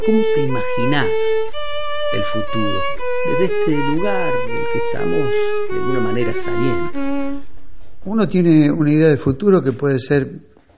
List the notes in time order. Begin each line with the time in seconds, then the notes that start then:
0.00 A4
0.48 B4
0.99 A4
1.53 D5
2.47 C#5
2.98 B4
3.48 G#4
3.71 A#4
3.97 B4
4.47 A#4
4.97 G#4
5.68 F#4
6.19 F4
6.31 F#4
6.43 F4
6.92 C#4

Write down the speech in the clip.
¿Cómo te imaginás el futuro? Desde este lugar del que estamos de alguna manera saliendo. Uno tiene una idea de futuro que puede ser